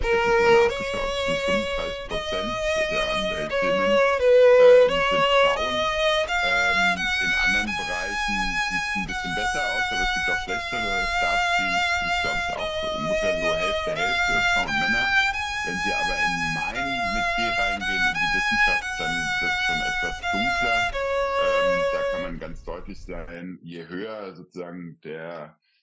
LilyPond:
\new Staff \with { instrumentName = "violin" } { \time 4/4 \tempo 4 = 86 ais'4 cis''2 dis''4~ | dis''4 cis''4 b'4 cis''4 | dis''4 f''4 fis''4 gis''4~ | gis''4 fis''2 f''4~ |
f''2 dis''2 | f''4 g''4 gis''2 | f''4. fis''8 gis''4 fis''4~ | fis''4 f''4 cis''2 | }